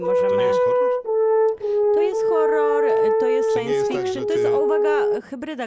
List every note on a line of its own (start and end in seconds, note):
0.00 1.03 B4
1.04 1.56 A4
1.60 2.11 G#4
2.11 3.65 A4
3.65 3.91 G#4
3.91 4.17 F#4
4.18 5.21 G#4